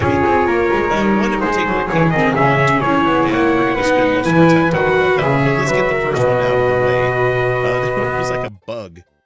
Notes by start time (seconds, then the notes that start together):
0.00 C#4 F4 G#4 C#5
0.26 C4
0.46 A#3 A#4
0.72 G#3
0.94 G3 D#4
1.40 G#3 G#4 C5
1.66 F#3
1.87 E3 E4 C#5
2.09 D#3 C4 D#5
2.35 C#3 C#4 E5
2.80 C#4 E4 C#5
3.05 B3
3.30 A#3 C#5 F#5
3.74 D#4 B4
3.81 B3
4.23 E3 E4 G#5
4.72 D#3 F#4 F#5
5.17 C#3 G#4 E5
5.44 C#5
5.66 F#3 F#4 B4
5.91 A#4
6.13 B2 B4 D#5
8.03 B3